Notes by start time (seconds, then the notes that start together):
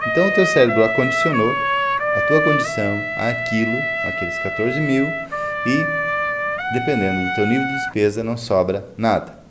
0.00 D#5
0.67 E5
1.32 C#5
1.99 D5
2.64 E5
5.30 D5
6.58 F#5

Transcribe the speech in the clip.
Então o teu cérebro acondicionou a tua condição àquilo, aqueles 14 mil, e dependendo do teu nível de despesa, não sobra nada.